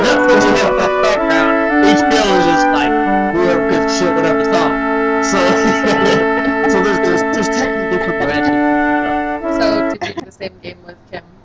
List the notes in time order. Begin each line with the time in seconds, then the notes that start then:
0.00 B3 D4 B4
0.07 F#4
0.58 F#4 B4 D5
1.12 C#4 E4 A4 E5
1.68 D4 F#5
1.98 C#4
2.20 B3 D4 G4 G5
2.77 A3 A4 F#5
3.04 G3
3.34 A3 C#4 E5
8.27 D4 F#5
9.39 C#4 E4 E5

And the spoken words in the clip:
Netflix, you have in the background. HBO is just like whoever gives a shit, whatever's home. So, so there's, there's there's technically different branches you can go. So did you do the same game with Kim